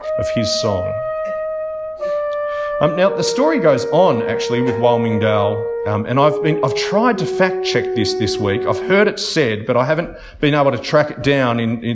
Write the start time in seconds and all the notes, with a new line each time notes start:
0.00 D#5
2.00 D5
3.05 A#4
6.11 G#4
7.12 F#4